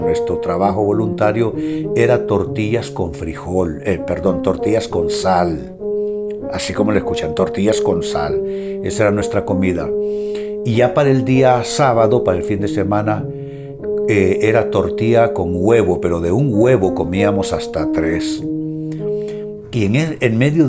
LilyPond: \new Staff \with { instrumentName = "tuba" } { \time 4/4 \tempo 4 = 98 ais4 fis8 f8 fis8 dis8 gis4 | cis2~ cis8 cis'8 c'8 ais8 | gis8 fis4 gis4 cis'8 c'8 ais8~ | ais8 gis4 g4 gis8 ais8 c'8 |
gis4. cis'8 c'8 ais4 gis8~ | gis8 dis4 cis4 gis4.~ | gis2. cis'8 c'8 | ais4 dis'4 dis4 gis4 | }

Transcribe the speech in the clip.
nuestro trabajo voluntario era tortillas con frijol, eh, perdón, tortillas con sal. Así como le escuchan, tortillas con sal. Esa era nuestra comida. Y ya para el día sábado, para el fin de semana, eh, era tortilla con huevo, pero de un huevo comíamos hasta tres. Y en, en medio